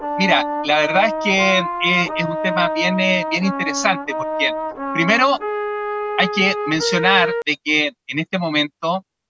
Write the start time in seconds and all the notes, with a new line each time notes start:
0.00 D4
0.69 D#4
1.38 F4
2.08 D#4
3.40 C#4
4.07 D#4
4.75 C#4
5.40 G#4
6.79 A#4